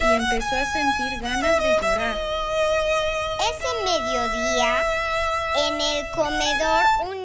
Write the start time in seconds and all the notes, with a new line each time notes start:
0.00 E5
0.19 F#5
0.40 G#5
1.24 F#5
1.41 E5
1.59 D#5
1.81 E5
1.98 D#5
3.60 E5
6.25 F#5
6.45 G#5
6.62 A5